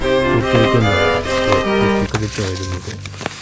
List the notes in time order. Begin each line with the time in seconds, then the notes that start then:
0.00 C3 D#4 G4 C5
0.22 D4 F4
0.39 C4 G4 C5 D#5
0.80 B3 G#4 D5 F5
1.22 C4 G4 C5 D#5
1.64 G3 A#4